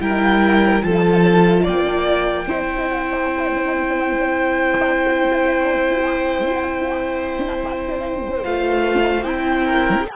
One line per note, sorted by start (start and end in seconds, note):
0.00 0.82 G3
0.00 0.82 E4
0.00 0.84 A#4
0.00 0.82 G5
0.82 1.66 F3
0.82 2.46 F4
0.82 1.62 A4
0.82 1.65 A5
1.62 2.45 D5
1.62 8.43 G5
1.69 2.46 A#3
2.46 8.42 C4
2.46 8.43 E4
2.46 9.65 C5
8.43 9.24 A3
8.43 9.24 F4
8.43 9.24 F5
9.24 10.06 C4
9.24 10.06 E4
9.24 10.06 G5
9.65 10.06 A#4